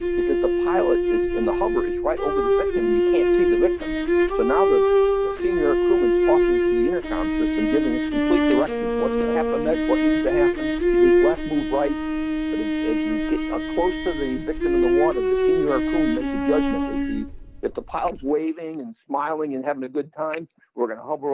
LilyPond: \new Staff \with { instrumentName = "viola" } { \time 4/4 \tempo 4 = 111 f'1 | g'4 f'2 dis'8 f'8 | g'2 f'2~ | f'4 dis'2 d'4 |
ais2 dis'4 f'8 dis'8 | f'4 dis'2.~ | dis'2. f'4 | fis'4 dis'4 cis'2 | }